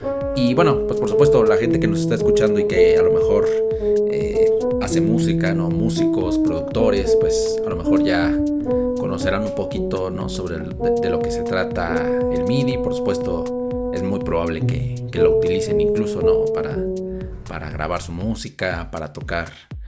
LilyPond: \new Staff \with { instrumentName = "tuba" } { \time 4/4 \tempo 4 = 111 cis'4 gis4 a4 e4 | gis4 a2 gis4 | a8 b8 e2 e'8 dis'8 | cis'8 b8 a4. d'4. |
b4 cis'4 fis2 | ais2 b2~ | b2. b,4 | a4 gis4 a4 fis4 | }